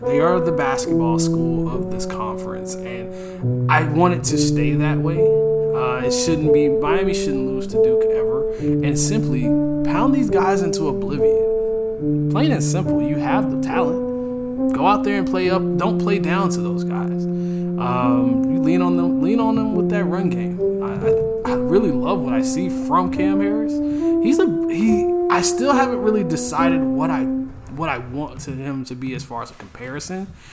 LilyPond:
\new Staff \with { instrumentName = "tuba" } { \time 4/4 \tempo 4 = 70 b4 e4 fis2 | b,4 d4 a4 b8 a8 | g4 a4 d4 d'4 | g4 a4 d4 d'8 c'8 |
b4 c'4 f2~ | f4 c'2 f4 | g8 a8 b4 c'4 d'4 | e'4 f'4 b4 c'4 | }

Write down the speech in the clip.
They are the basketball school of this conference, and I want it to stay that way. Uh, it shouldn't be Miami shouldn't lose to Duke ever, and simply pound these guys into oblivion. Plain and simple. You have the talent. Go out there and play up. Don't play down to those guys. Um, you lean on them. Lean on them with that run game. I, I, I really love what I see from Cam Harris. He's a he. I still haven't really decided what I what I want to him to be as far as a comparison.